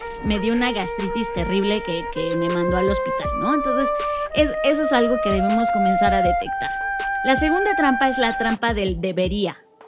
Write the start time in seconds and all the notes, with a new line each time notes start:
0.00 A#4
2.14 C5
3.21 D5
4.29 D#5
5.36 F5
6.45 G5